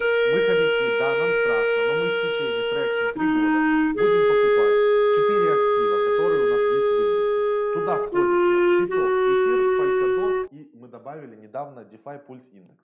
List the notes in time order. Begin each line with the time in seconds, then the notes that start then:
0.00 A#4
3.15 D#4
3.94 G#4
8.11 F4
8.87 F#4